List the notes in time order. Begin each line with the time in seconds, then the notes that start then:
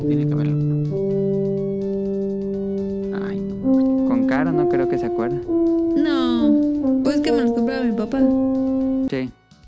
0.00 D3
0.90 G3
3.63 C4
4.51 F4
5.47 E4
6.38 D4
6.81 C4
7.05 D4
7.24 A#3
8.18 C4